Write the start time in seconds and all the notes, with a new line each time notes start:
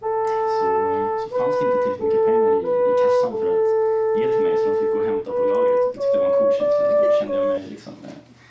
0.01 A4
1.31 B4
1.99 A4
2.63 B4
3.30 A4
5.27 B4
5.96 C#5
6.59 D5
7.26 C#5